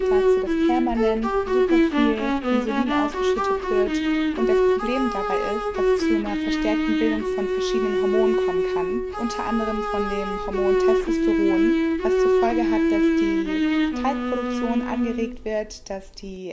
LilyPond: \new Staff \with { instrumentName = "viola" } { \time 4/4 \tempo 4 = 125 fis'4 e'4 a'8 g'8 fis'8 e'8 | d'8 cis'8 b8 cis'8 d'8 fis'8 g'8 fis'8 | dis'4 fis'4 gis'2 | fis'8 e'8 dis'2 fis'4~ |
fis'2. gis'4~ | gis'2 fis'4 e'4~ | e'4 fis'4 e'2 | dis'4 b2. | }